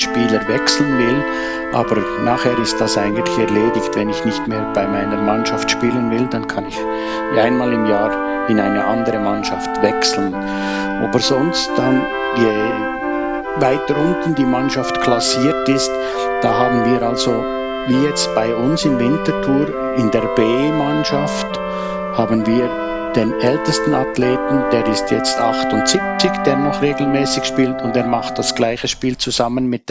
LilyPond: <<
  \new Staff \with { instrumentName = "flute" } { \time 4/4 \tempo 4 = 67 e''2 d''4 c''4 | b'4 a'2~ a'8 c''8~ | c''8 d''4 e''4 fis''4 g''8~ | g''1~ |
g''8 f''8 e''4 f''4 e''4 | d''2 e''2 | d''4 e''4 c''4 d''4 | e''4 d''4 e''2 | }
  \new Staff \with { instrumentName = "oboe" } { \time 4/4 a'2 b'4. a'8~ | a'8 gis'8 e'2~ e'8 a'8~ | a'4 g'4. a'4 b'8~ | b'8 c''2~ c''8 b'4 |
c''8 d''8 e''8 c''8 d''4 c''4~ | c''4 b'4 c''2~ | c''4 b'4 a'4 g'4~ | g'1 | }
  \new Staff \with { instrumentName = "clarinet" } { \time 4/4 c'8 d'8 e'4 f'8 e'4 f'8~ | f'8 e'16 d'16 cis'2~ cis'8 e'8~ | e'8 d'4 c'2 d'8~ | d'8 e'8 f'8 g'8 e'8 f'8 g'8 f'8 |
e'8 f'8 g'2. | a'4 g'2 a'4~ | a'4 e'2 d'4 | c'4 b4 c'4 b4 | }
  \new Staff \with { instrumentName = "bassoon" } { \time 4/4 a8 b8 c'4 gis4 a8 f8 | d8 e8 a,2~ a,8 a8~ | a8 b4 c'4 a4 g8~ | g8 c'8 d'8 e'8 c'8 d'8 e'8 d'8 |
c'2 b4 c'4 | f4 g4 c'8 b8 a8 g8 | fis4 gis4 a4 b4 | c'4 g4 c2 | }
>>